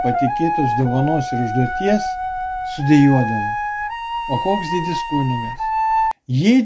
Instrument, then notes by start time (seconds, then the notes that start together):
flute
0.00 F#5
0.13 F5
0.27 G#5
0.84 F#5
2.79 G#5
3.88 A#5
5.58 A5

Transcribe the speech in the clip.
patikėtos dovanos ir užduoties, sudėjuodavo. O koks didis kunigas, jei